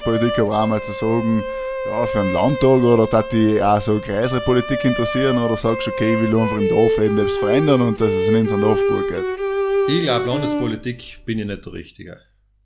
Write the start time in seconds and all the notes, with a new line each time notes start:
0.00 D5
0.51 C5
4.21 D5
5.63 C5
6.35 B4
6.58 A4
7.03 G4
7.99 A4
8.44 G4
9.15 F#4
9.37 G4
10.08 F#4
10.29 D4